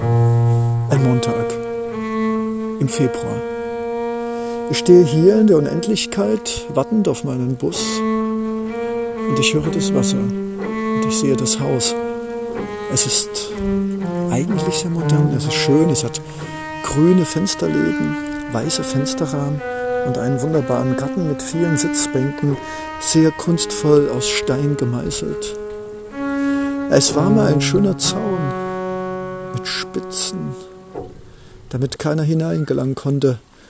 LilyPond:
\new Staff \with { instrumentName = "double bass" } { \time 4/4 \tempo 4 = 62 ais,4 ais4 a4 ais4~ | ais1 | a4 ais8 a8 g4 a4 | ais4 gis4 g8 f8 dis8 d8 |
dis4 dis'4~ dis'16 d'4 c'8.~ | c'16 b4 c'4 d'4 dis'8.~ | dis'16 gis2~ gis8. cis'4 | cis4 fis2. | }